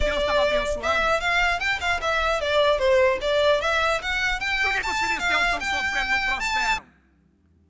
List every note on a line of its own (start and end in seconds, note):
0.00 0.80 D5
0.82 1.20 E5
1.20 1.59 F5
1.59 1.79 G5
1.80 2.00 F5
2.01 2.40 E5
2.40 2.78 D5
2.78 3.18 C5
3.21 3.61 D5
3.61 4.01 E5
4.01 4.40 F#5
4.40 4.80 G5
4.83 5.19 A5
5.19 5.59 F5
5.60 6.39 G5
6.39 6.79 A5